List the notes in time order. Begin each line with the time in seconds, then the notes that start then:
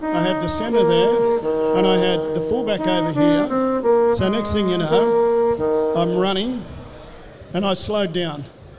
0.00 D#4
0.71 A#3
1.41 D#3
2.77 D#4
3.14 D4
3.48 C4
3.82 A#3
4.17 G#3
4.88 A#3
5.57 D#3